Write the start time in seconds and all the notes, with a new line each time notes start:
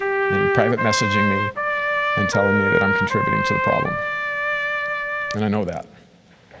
0.00 G4
0.77 C5
1.56 D5
2.32 A#4
3.09 C5
3.84 D5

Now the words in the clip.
and private messaging me and telling me that I'm contributing to the problem. And I know that.